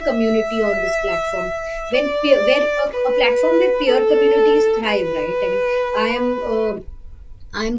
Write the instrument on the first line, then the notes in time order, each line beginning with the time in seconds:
violin
0.00 E5
1.93 D5
2.93 B4
3.86 A4
4.83 B4